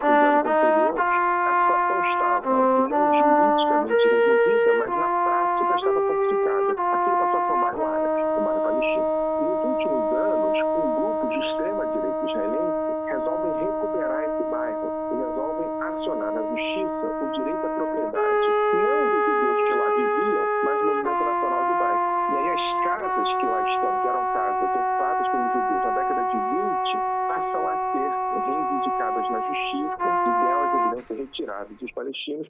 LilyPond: \new Staff \with { instrumentName = "trombone" } { \time 4/4 \tempo 4 = 62 d'8 dis'8 f'4. c'8 d'4 | ais'4 f'4 g'4 f'4 | dis'1~ | dis'1~ |
dis'2~ dis'8. gis'4~ gis'16~ | gis'4.~ gis'16 f'2 fis'16~ | fis'1~ | fis'2. f'4 | }